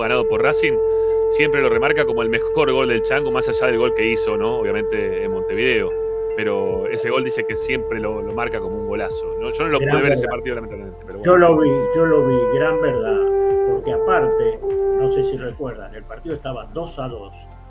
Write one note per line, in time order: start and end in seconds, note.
0.00 11.53 A4
11.53 13.05 B4
13.05 13.82 G4
13.83 14.60 A4
14.62 15.38 G4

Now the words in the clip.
Ganado por Racing. Siempre lo remarca como el mejor gol del Chango, más allá del gol que hizo, ¿no? Obviamente en Montevideo. Pero ese gol dice que siempre lo, marca como un golazo. ¿no? Yo no lo pude ver ese partido, lamentablemente. Yo lo vi, yo lo vi, gran verdad. Porque aparte, no sé si recuerdan, el partido estaba 2 a 2,